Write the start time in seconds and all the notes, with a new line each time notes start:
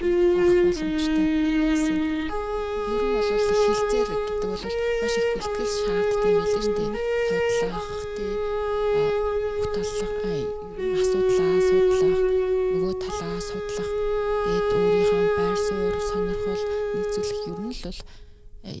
0.00 F4
0.76 D#4
2.29 G#4
4.63 A#4
5.41 G#4
6.93 A#4
7.72 G#4
10.77 F#4
13.08 G#4